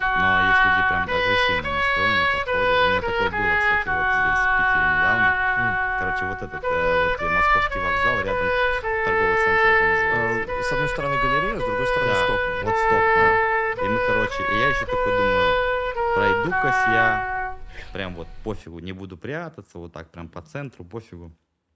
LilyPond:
\new Staff \with { instrumentName = "oboe" } { \time 4/4 \tempo 4 = 109 fis'2 b'4 cis''4~ | cis''8 b'4 ais'8 gis'4 fis'4~ | fis'1 | b'4 d''4 cis''4 b'4 |
a'2. b'4 | cis''4 b'2 a'4~ | a'4 b'4 cis''4 b'4~ | b'4 ais'4 fis'2 | }